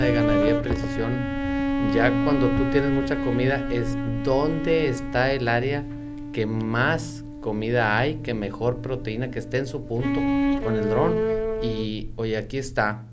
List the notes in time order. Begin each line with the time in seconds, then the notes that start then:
0.00 D4
0.64 C#4
5.63 D4
10.00 C#4
10.61 A3